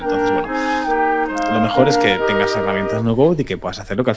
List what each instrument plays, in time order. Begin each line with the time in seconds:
0.00 bassoon A#3, clarinet D4, oboe A#4, flute G5
0.42 bassoon C4, clarinet D#4, oboe G#4, flute G#5
0.84 bassoon A#3, oboe G4, flute G5
1.27 bassoon G#3, oboe C5
1.33 flute F5
1.71 bassoon A#3, clarinet D4, oboe A#4
2.17 bassoon D#3, clarinet G4, flute D#5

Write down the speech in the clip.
Entonces, bueno, lo mejor es que tengas herramientas no code y que puedas hacer lo que al